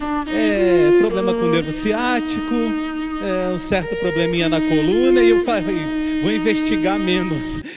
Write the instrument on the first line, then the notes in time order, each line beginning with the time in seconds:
viola
0.00 D4
0.26 D#4
0.56 F4
1.09 A#3
1.61 D#4
3.82 A#4
4.39 D#4
4.91 F4
5.45 D#4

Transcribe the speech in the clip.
é, problema com o nervo ciático, é, um certo probleminha na coluna, e eu falei, vou investigar menos,